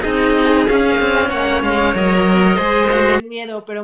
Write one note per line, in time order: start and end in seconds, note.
0.00 0.67 C4
0.00 0.66 D#4
0.00 1.28 G#4
0.00 0.65 D#5
0.67 0.99 C#4
0.67 1.94 C#4
0.67 1.30 F5
0.99 1.30 C4
1.29 1.61 A#3
1.29 2.55 C#5
1.29 1.61 F#5
1.61 1.93 G#3
1.61 1.94 F5
1.94 2.57 F#3
1.94 2.57 A#4
1.94 3.20 D#5
2.55 3.20 G#3
2.55 2.89 G#4
2.55 3.19 C5
2.91 3.20 F#4